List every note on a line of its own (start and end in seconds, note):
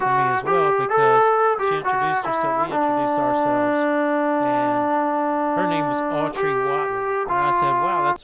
0.00 0.44 F#4
0.46 0.89 G4
0.89 1.58 A4
1.58 1.81 G4
1.84 2.24 F#4
2.24 2.69 E4
2.71 6.34 D4
6.36 7.26 G4
7.29 8.16 F4